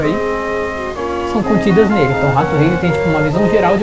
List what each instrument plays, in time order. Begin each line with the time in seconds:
0.00 tuba G#3, trombone C4, horn G#4, trumpet D#5
0.75 horn F#4
0.95 tuba A#3, trombone C#4, horn F4, trumpet C#5
1.42 tuba C4, horn D#4, trombone G#4, trumpet D#5
1.68 trombone F#4
1.89 tuba C#4, trombone F4, horn G#4, trumpet F5
2.12 tuba C4, trombone D#4
2.36 tuba A#3, trombone C#4, horn A#4, trumpet F#5
2.61 horn C5
2.83 tuba F#3, trombone A#3, horn C#5, trumpet F5
3.31 tuba G#3, trombone D#4, horn C5, trumpet D#5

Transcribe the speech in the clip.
aí são contidas nele. Então o rato rei ele tem tipo uma visão geral de